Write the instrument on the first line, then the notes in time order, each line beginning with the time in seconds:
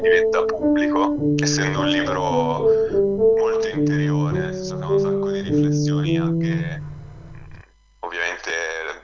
tuba
0.00 A3
0.60 D4
1.17 D3
1.75 D4
2.04 C#4
2.29 B3
2.59 A3
2.91 G3
3.17 A3
3.73 D3
4.30 F#3
4.87 G3
5.48 D3
6.04 E3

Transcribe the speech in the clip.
diventa pubblico, essendo un libro molto interiore, nel senso che ha un sacco di riflessioni anche ovviamente